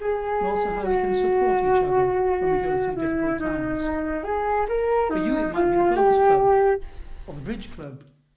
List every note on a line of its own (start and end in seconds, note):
0.00 0.83 G#4
0.83 2.95 F#4
2.95 3.38 E4
3.39 4.23 D#4
4.23 4.66 G#4
4.68 5.10 A#4
5.10 5.52 D#4
5.54 5.95 F4
5.95 6.81 G4